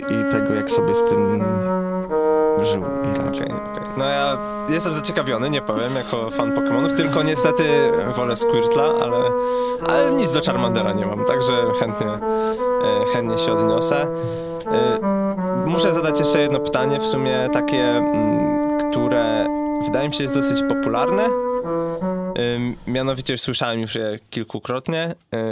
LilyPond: \new Staff \with { instrumentName = "bassoon" } { \time 4/4 \tempo 4 = 86 cis'4 ais4 fis4 dis4 | cis4 gis2.~ | gis4 cis'4. b8 ais8 gis8 | ais4 b4 e4 fis4 |
b4 gis8 a8 b4 e4~ | e4 a8 g8 fis8 e8 d4 | a4 d'2.~ | d'4 cis'4 b4 e8 fis8 | }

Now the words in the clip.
i, tego, jak sobie z tym żył i radził. Okej, okej. No ja jestem zaciekawiony, nie powiem, jako fan Pokémonów, tylko niestety wolę Squirtla, ale, ale nic do Charmandera nie mam, także chętnie, e, chętnie się odniosę. E, Muszę zadać jeszcze jedno pytanie, w sumie takie, mm, które wydaje mi się jest dosyć popularne. Mianowicie słyszałem już je kilkukrotnie.